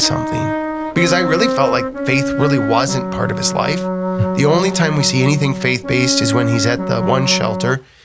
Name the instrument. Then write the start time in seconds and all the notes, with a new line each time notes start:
bassoon
0.00 D#4
0.95 C4
1.93 C#4
2.87 F#3
5.82 C#4
6.77 F#3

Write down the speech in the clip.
something?" Because I really felt like faith really wasn't part of his life. The only time we see anything faith based is when he's at the one shelter,